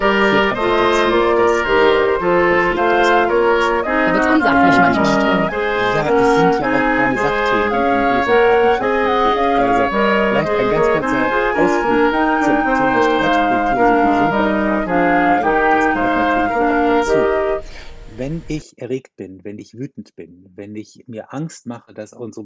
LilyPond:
<<
  \new Staff \with { instrumentName = "flute" } { \time 4/4 \tempo 4 = 109 d''4 dis''4 d''4 c''4~ | c''4 f''4 cis''4 dis''4 | f''4 dis''4 gis''4 fis''4 | gis''2 f''4 fis''4 |
gis''8 fis''8 f''4 dis''2 | gis''2 g''2 | f''2 dis''4 f''4 | g''4 f''2 dis''4 | }
  \new Staff \with { instrumentName = "oboe" } { \time 4/4 ais'4 c''4. ais'4. | a'4 c''4 ais'4 gis'8 fis'8 | f'4 ais'4 c''4 ais'4 | gis'4 c''4 cis''2 |
dis''4. cis''4. c''8 cis''8 | c''4 ais'2 c''4~ | c''4 ais'2 gis'4 | g'4 c''4 ais'2 | }
  \new Staff \with { instrumentName = "clarinet" } { \time 4/4 g'4 f'2 g'4 | f'2. dis'4 | cis'2 gis'4 cis'4 | dis'4 gis'2 ais'4 |
gis'2 ais'4 gis'4 | dis'8 gis'8 f'8 d'8 dis'2~ | dis'4 d'4 dis'4 d'4 | dis'2 d'4 g'4 | }
  \new Staff \with { instrumentName = "bassoon" } { \time 4/4 g4 a4 ais4 dis4 | f4 a4 ais4 c'4 | cis'4 g4 gis4 ais4 | c'4 gis4 cis'4 ais4 |
c'4 cis'4 g4 gis8 ais8 | c'8 f'8 d'8 ais8 dis'8 d'8 c'8 ais8 | gis4 ais8 gis8 g4 f4 | dis4 gis4 ais4 dis4 | }
>>